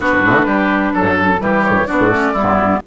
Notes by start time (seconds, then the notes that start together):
0.00 B3 D4 F#4 B4
0.25 A3
0.46 G3 G4
0.93 F#3 A4
1.38 E3 G3 G4 B4
1.64 C#5
1.86 B3 D4 F#4 D5
2.09 A3 C#4
2.33 G3 E4
2.39 B3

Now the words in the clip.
Hashanah, and for the first time